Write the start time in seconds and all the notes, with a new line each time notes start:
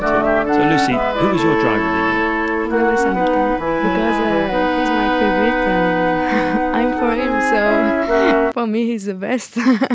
0.00 D3 A3 F#4 D5
0.23 G4 E5
0.45 D4 A4 F#5
0.68 C#4
0.90 G#3 B3 B4 E5
1.14 E4 D5
1.33 A3 A4 C#5
2.69 A#3 F#4 F#5
2.95 C#4
3.13 B3 D#4 B4
3.58 E3 E4 G#5
3.82 F#3
4.06 G#3
4.28 E3
4.46 B3 D#4 F#5
6.96 A4
7.16 C4 G#4 G#5
7.63 C#4 E4 E5
8.06 A#3 C#4 F#4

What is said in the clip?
at all. So, Lucy, who was your driver of the year? Lewis Hamilton because uh, he's my favorite and uh, I'm for him. So for me, he's the best.